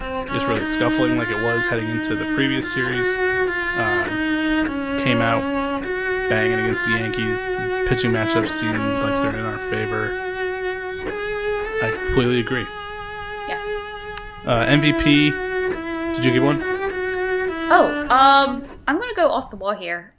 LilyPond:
\new Staff \with { instrumentName = "cello" } { \time 4/4 \tempo 4 = 103 c'8 cis'8 dis'4 f'4 dis'4~ | dis'8 f'8 fis'4 f'4 dis'4 | cis'2 fis'4. f'8 | fis'2 e'8 dis'8 cis'4 |
fis'2. gis'4 | a'8 fis'8 gis'2.~ | gis'4 e'4 fis'4 e'4~ | e'8 fis'16 g'16 fis'4 e'8 d'8 cis'4 | }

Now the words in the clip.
it's really scuffling like it was heading into the previous series. Um, came out banging against the Yankees. The pitching matchups seem like they're in our favor. I completely agree. Yeah. Uh, MVP. Did you give one? oh, um, I'm gonna go off the wall here.